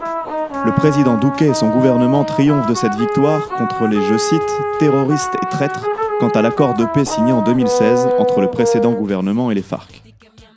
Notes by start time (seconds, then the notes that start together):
0.00 E4
0.28 D#4
0.50 C#4
1.47 D#4
2.48 E4
2.74 F#4
2.97 G#4
3.50 F#4
3.94 G#4
5.09 F#4
5.82 G#4
5.97 A4
6.08 G#4
6.56 F#4
6.79 E4
7.09 D#4
7.58 B3
8.54 A#3